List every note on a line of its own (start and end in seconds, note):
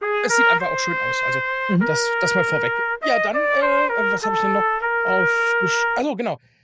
0.01 0.29 G#4
0.29 0.59 A#4
0.59 1.79 C5
1.80 3.00 A#4
3.01 3.31 D#5
3.33 3.62 D5
3.62 3.89 C5
3.89 4.19 A#4
4.22 4.81 A4
4.81 6.00 A#4